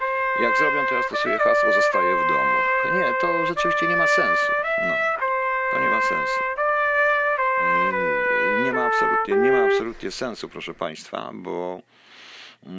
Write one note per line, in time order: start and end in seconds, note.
0.00 1.09 C5
1.12 1.25 D5
1.25 1.38 E5
1.38 1.92 D5
1.92 3.55 C5
3.55 4.63 D5
4.63 5.18 E5
5.20 6.57 C5
6.57 7.37 D5
7.37 7.91 C5
7.91 8.72 B4
8.72 9.27 A4
9.30 9.85 G4